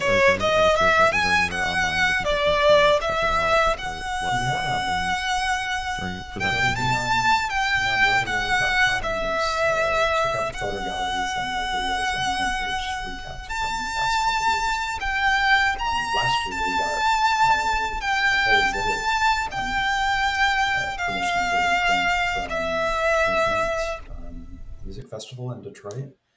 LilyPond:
\new Staff \with { instrumentName = "violin" } { \time 4/4 \tempo 4 = 80 cis''8 dis''8 e''8 gis''8 fis''4 d''4 | e''4 fis''2.~ | fis''8 g''8 a''4 g''4 fis''4 | e''2 fis''2~ |
fis''2 a''2 | g''4 ais''4 a''2 | g''4 a''4 g''2 | f''2 e''2 | }